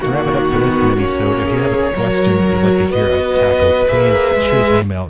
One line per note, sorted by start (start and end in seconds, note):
0.00 0.97 D#3
0.00 0.49 A#3
0.00 0.97 F#4
0.00 1.45 F#4
0.49 0.96 B3
0.96 1.93 A#3
0.96 1.93 C#4
0.96 2.91 C#5
1.45 1.93 G#4
1.94 2.90 F#3
1.94 3.87 F#4
1.94 2.90 A#4
2.90 3.87 B3
2.90 4.82 B4
2.90 3.87 D#5
3.87 4.34 A#3
3.87 4.82 G#4
3.87 4.82 E5
4.34 4.82 G#3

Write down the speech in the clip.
gonna wrap it up for this mini-sode. If you have a question that you'd like to hear us tackle, please shoot us an email,